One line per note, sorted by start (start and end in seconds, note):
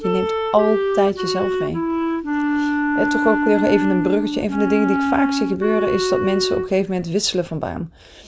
0.00 0.56 A4
0.56 1.11 G4
1.14 1.70 F#4
1.70 2.22 E4
2.22 4.44 D4
4.47 5.58 C#4
5.58 6.69 F#4